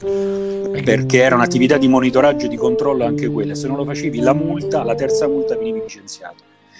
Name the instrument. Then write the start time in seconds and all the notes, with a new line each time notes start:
tuba
0.01 G3
0.84 C3
1.27 F3
1.71 C4
2.15 D4
2.57 A3
3.01 D3
4.17 D4
4.61 G3
4.81 A#3
5.04 A3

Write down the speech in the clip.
Perché era un'attività di monitoraggio e di controllo anche quella. Se non lo facevi, la multa, la terza multa venivi licenziato.